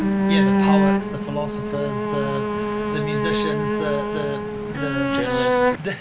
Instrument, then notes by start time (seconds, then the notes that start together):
cello
0.00 G3
1.00 G#3
4.75 C#4
5.24 B3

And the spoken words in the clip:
yeah the poets, the philosophers, the the musicians, the the the Journalists.